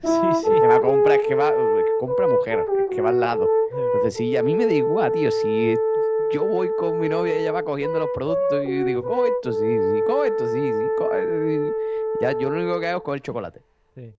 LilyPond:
\new Staff \with { instrumentName = "horn" } { \time 4/4 \tempo 4 = 146 e'4 a'4 gis'4 a'4~ | a'4 b'4 a'8 g'8 fis'4 | a'4 b'4 a'2~ | a'1~ |
a'2. b'4 | cis''4 fis'4 b'4 a'4~ | a'1~ | a'1 | }